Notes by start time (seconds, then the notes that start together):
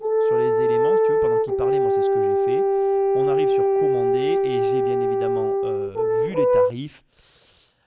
0.00 A4
1.48 G4
5.94 A4
6.34 B4